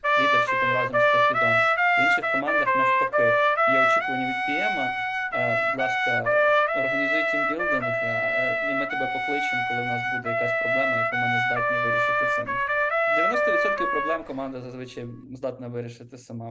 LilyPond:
\new Staff \with { instrumentName = "trumpet" } { \time 4/4 \tempo 4 = 135 d''4 c''4 d''4 e''4 | f''4 e''8 d''8 c''4 d''4 | e''4 fis''2. | e''4 fis''4 d''4 e''4~ |
e''4 d''8 e''2~ e''8 | fis''2. e''4~ | e''4 fis''4 d''2 | cis''8 d''8 e''4 d''4 cis''4 | }